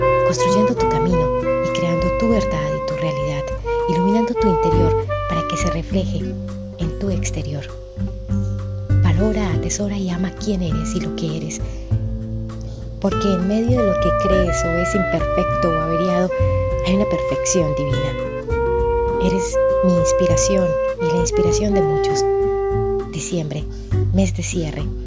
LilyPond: \new Staff \with { instrumentName = "saxophone" } { \time 4/4 \tempo 4 = 83 c''8 b'8 a'8 b'8 c''2~ | c''4 ais'4 a'4 d''4 | c''1~ | c''1~ |
c''2. d''4 | e''4 d''4. c''4.~ | c''4. ais'4. c''4~ | c''4 ais'8 gis'8 g'2 | }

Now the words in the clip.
construyendo tu camino y creando tu verdad y tu realidad iluminando tu interior para que se refleje en tu exterior. Valora, atesora y ama quién eres y lo que eres. Porque en medio de lo que crees o es imperfecto o averiado, hay una perfección divina. Eres mi inspiración y la inspiración de muchos. Diciembre, mes de cierre,